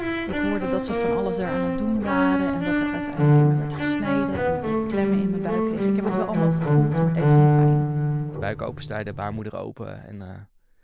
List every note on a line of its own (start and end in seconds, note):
0.00 0.29 E4
0.32 0.60 D4
0.60 0.87 C4
0.87 1.43 A#3
1.43 2.01 C4
2.05 2.60 C#4
2.60 3.17 D4
3.17 3.75 D3
3.78 4.04 D4
4.04 4.32 C#4
4.36 4.63 B3
4.63 4.91 A3
4.91 5.47 G3
5.47 5.76 A3
5.76 6.05 G3
6.10 6.34 F#3
6.34 6.63 E3
6.65 6.92 D3
6.92 7.20 E3
7.20 8.35 D3